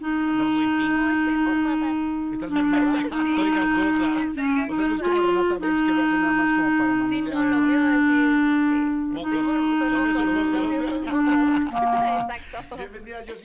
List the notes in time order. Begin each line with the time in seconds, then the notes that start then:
0.00 D#4
2.47 D4
3.09 D#4
4.34 C#4
4.67 D#4
4.99 F4
5.58 D#4
7.31 D4
9.20 D#4
11.07 D4
11.69 A#3